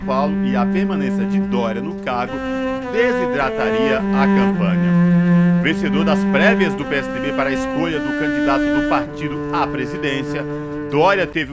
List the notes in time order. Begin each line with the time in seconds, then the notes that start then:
0.01 G3
2.26 C4
2.83 B3
3.42 A3
3.98 G3
4.53 F3
5.67 G3
6.82 C4
7.92 D4
9.06 D3